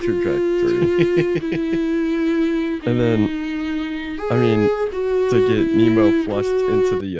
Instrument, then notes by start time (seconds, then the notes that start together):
viola
0.00 F4
1.40 E4
2.82 D#4
4.18 G#4
4.92 F#4
5.56 E4
6.31 F#4